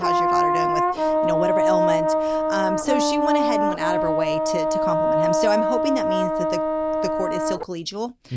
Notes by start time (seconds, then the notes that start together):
0.00 F4
0.95 D#4
2.85 D4
3.77 D#4